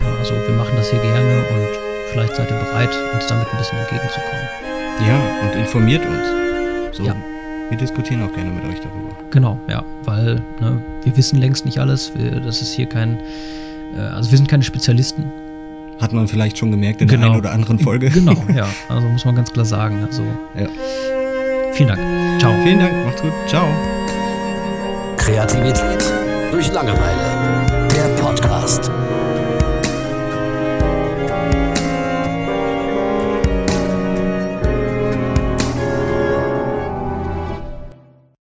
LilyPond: <<
  \new Staff \with { instrumentName = "violin" } { \time 4/4 \tempo 4 = 52 dis''2 f''4 g''4 | gis''4 f''4 g''2~ | g''1~ | g''1~ |
g''2. gis''4 | ais''2 f''8 fis''16 gis''16 f''4~ | f''8 dis''2~ dis''8 f''4~ | f''4 dis''2 cis''4 | }
  \new Staff \with { instrumentName = "violin" } { \time 4/4 c''2 cis''2 | c''4 ais'2.~ | ais'1~ | ais'1~ |
ais'2 c''4 cis''4~ | cis''2 c''4 ais'4 | gis'8 fis'4. gis'2 | ais'2 gis'8 fis'8 f'4 | }
  \new Staff \with { instrumentName = "viola" } { \time 4/4 gis'2. ais'4 | dis'4 f'4 dis'2~ | dis'1~ | dis'1~ |
dis'2. f'4 | ais2 dis'4. c'8 | d'4 ais4 dis'4 cis'4~ | cis'2 c'4 gis4 | }
  \new Staff \with { instrumentName = "cello" } { \time 4/4 gis2 cis'4 ais4 | c'4 d'4 dis'2 | dis1~ | dis1 |
dis'2 c'4 f4 | g2 gis4 ais4 | ais,4 dis4 c'4 cis'8 c'8 | ais8 gis8 fis4 gis4 cis4 | }
>>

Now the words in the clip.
Ne? Also wir machen das hier gerne und vielleicht seid ihr bereit, uns damit ein bisschen entgegenzukommen. Ja, und informiert uns. So, Ja. wir diskutieren auch gerne mit euch darüber. Genau, ja, weil ne, wir wissen längst nicht alles. Wir, das ist hier kein, äh, also wir sind keine Spezialisten. Hat man vielleicht schon gemerkt in der einen oder anderen Folge. Genau, ja. Also muss man ganz klar sagen. Also Ja. vielen Dank. Ciao. Vielen Dank, macht's gut. Ciao. Kreativität durch Langeweile. Der Podcast.